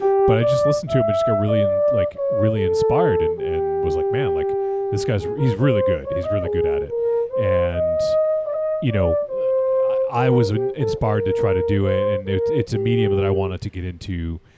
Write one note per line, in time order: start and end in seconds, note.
0.00 0.40 G4
0.40 0.82 D5
0.87 1.48 E5
1.48 2.11 D5
2.15 2.54 C#5
2.54 3.37 A4
3.37 5.16 G4
5.19 5.37 G#4
5.37 5.59 A#4
5.59 6.01 C5
6.03 6.23 C#5
6.23 6.44 D#5
6.44 6.86 G#4
6.89 7.29 A#4
7.29 7.72 C5
7.72 8.45 D#5
8.45 8.53 D5
8.53 8.85 D#5
8.88 9.28 D5
9.28 10.12 C5
10.14 10.52 A#4
10.52 10.74 G4
10.78 11.00 A4
11.02 11.82 A#4
11.82 12.24 C5
12.25 12.68 A#4
12.71 13.56 G4